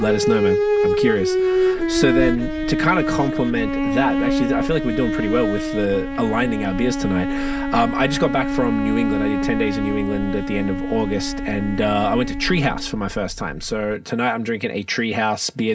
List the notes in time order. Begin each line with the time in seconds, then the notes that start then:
0.00 G#4
1.17 F#4
1.79 E4
2.38 D#4
3.52 C#4
4.70 D#4
5.90 C#4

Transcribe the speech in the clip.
Let us know, man. I'm curious. So then, to kind of complement that, actually, I feel like we're doing pretty well with the aligning our beers tonight. Um, I just got back from New England. I did ten days in New England at the end of August, and uh, I went to Treehouse for my first time. So tonight, I'm drinking a Treehouse beer.